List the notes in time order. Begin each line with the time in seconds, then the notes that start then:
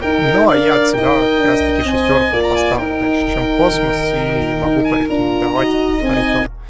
0.00 D#4 A#4 G5
0.47 D4 A#4 D5 F5
0.92 D#4 D#5 G5
1.37 D4
1.84 C4 C5 G#5
2.31 A#3 F4 D5
2.43 A#5
2.55 G#5
2.77 D#4 A#4 G5
3.70 D#3
4.61 D#4
4.84 G#5
5.09 D4 F4 A#5
5.53 D#4 F#4 D#5
6.01 C4 D#4 G#5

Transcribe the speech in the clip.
Ну, а я от себя как раз-таки шестерку и поставлю дальше, чем Космос, и могу порекомендовать этот тайтл,